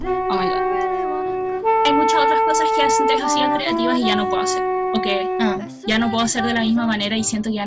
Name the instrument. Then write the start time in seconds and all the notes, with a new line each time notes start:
saxophone
0.02 F#4
1.62 A4
3.20 D4
3.62 E4
3.99 F#4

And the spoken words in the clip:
Oh my god. Hay muchas otras cosas que antes hacía creativas y ya no puedo hacer. O que Ah, ya no puedo hacer de la misma manera y siento que ya